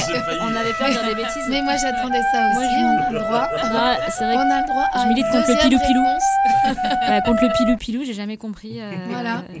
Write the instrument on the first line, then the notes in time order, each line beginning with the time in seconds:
flute
0.00 E5
1.53 F#5
2.09 G5
2.59 F#5
3.12 E5
4.14 F#5
4.67 G5
4.90 F#5
5.18 E5
5.71 F#5
6.19 G5
6.75 F#5
7.24 E5